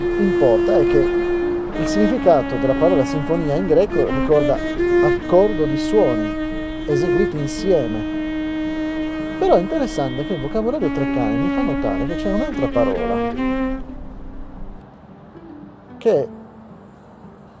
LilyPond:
\new Staff \with { instrumentName = "viola" } { \time 4/4 \tempo 4 = 139 f'1 | dis'4 cis'2.~ | cis'4 f'8 c'8 d'8 dis'8 f'4 | dis'1 |
f'4 dis'2.~ | dis'1~ | dis'4 cis'2. | dis'4 cis'8 c'8 ais4 c'4 | }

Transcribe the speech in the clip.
importa è che il significato della parola sinfonia in greco ricorda accordo di suoni eseguiti insieme. Però è interessante che il vocabolario Treccani mi fa notare che c'è un'altra parola che è